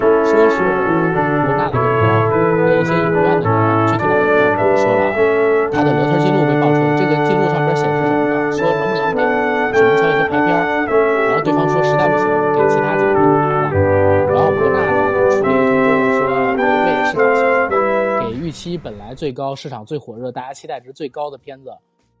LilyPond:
<<
  \new Staff \with { instrumentName = "trumpet" } { \time 4/4 \tempo 4 = 105 a'2. cis''4 | b'2 a'4 d''4 | e''2 fis''2~ | fis''2. a''4 |
fis''4 g''4 fis''4 e''4 | d''2 b'4 a'4 | g'4 d''2 e''4~ | e''8 f''8 g''4 f''4 e''4 | }
  \new Staff \with { instrumentName = "horn" } { \time 4/4 e'4 fis'4. gis'8 a'4~ | a'4 gis'4 e'4 a'4 | b'4 a'2.~ | a'1~ |
a'2.~ a'8 g'8 | fis'4 a'4. g'4 fis'8 | d'4 g'2.~ | g'2 c''4 b'4 | }
  \new Staff \with { instrumentName = "trombone" } { \time 4/4 cis'2 d'4 e'4~ | e'8 b8 e'8 d'8 cis'4 d'4~ | d'4 cis'4 d'2~ | d'2. e'4 |
d'4 cis'4 d'4 cis'4 | d'1 | b4. c'8 d'8 b8 c'4~ | c'4 d'4 c'4 e'4 | }
  \new Staff \with { instrumentName = "tuba" } { \time 4/4 a4 fis8 e8 d8 cis8 b,8 a,8 | e2 a,4 fis4 | g4 a4 d2~ | d2 d'4 cis'4 |
b4 a4 d'4 a4 | d4 fis4 g4 d4 | g,4 g8 a8 b8 g8 c'4~ | c'4 b4 a4 g4 | }
>>